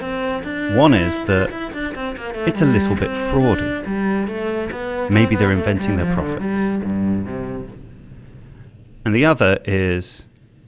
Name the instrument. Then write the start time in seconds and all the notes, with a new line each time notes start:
cello
0.00 C4
0.43 D4
0.88 E4
1.27 F4
1.50 E4
1.73 D4
1.94 C4
2.16 A#3
2.34 A3
2.54 G3
2.99 C4
3.40 D4
3.85 G3
4.27 A3
4.71 B3
5.12 C4
5.32 B3
5.53 A3
5.79 G3
6.01 F3
6.19 D3
6.39 G3
6.84 G2
7.25 C3